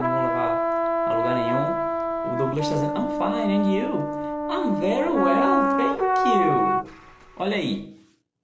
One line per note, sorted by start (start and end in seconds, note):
0.00 2.56 E4
2.56 5.12 D4
5.12 5.98 C#4
5.99 6.85 F#4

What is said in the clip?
não vão levar a lugar nenhum. O Douglas está dizendo, I'm fine, and you? I'm very well, thank you. Olha aí,